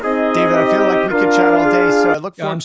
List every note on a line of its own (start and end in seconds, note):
0.00 1.09 C4
0.00 1.07 D#4
0.00 0.55 G#4
0.00 1.10 D#5
0.55 1.09 G4
1.10 2.15 D4
1.10 2.15 F4
1.10 1.62 A#4
1.10 2.15 F5
1.62 2.15 G#4